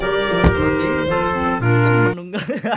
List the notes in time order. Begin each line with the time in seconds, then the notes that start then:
0.00 G3 G4 A#4 D5
0.30 F3
0.53 D#3 C5
1.06 F3 F4 A4
1.33 C4
1.59 A#2 D4 F4 A#4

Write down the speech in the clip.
rodeo Rodeo Eh, itu menunggang.